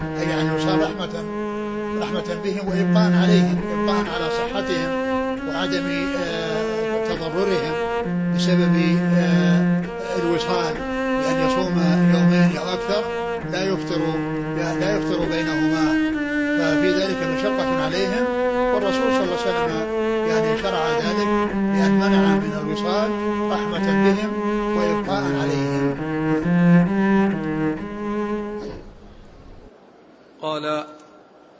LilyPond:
\new Staff \with { instrumentName = "cello" } { \time 4/4 \tempo 4 = 67 dis4 gis2 f4 | gis8 ais8 c'4 cis'4 a4 | ais4 f2 ais4 | c'4 f4 ais4 dis4~ |
dis4 dis'4 d'4 c'4 | b4 c'8 ais8 a4 ais8 gis8 | g4 gis4. g8 gis4 | cis4 dis8 f8 g8 dis8 gis4 | }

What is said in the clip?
أي عن الوصال رحمة رحمة بهم وإبقاء عليهم إبقاء على صحتهم وعدم آه، تضررهم بسبب آه، الوصال بأن يصوم يومين أو أكثر لا يفطر لا يفطر بينهما. ففي ذلك مشقة عليهم والرسول صلى الله عليه وسلم يعني شرع ذلك بأن منع من الوصال رحمة بهم وإبقاء عليهم. قال